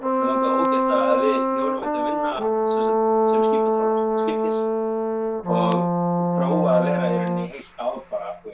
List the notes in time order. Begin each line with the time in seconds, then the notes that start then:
0.00 C4
1.83 D4
2.38 A3
5.43 F3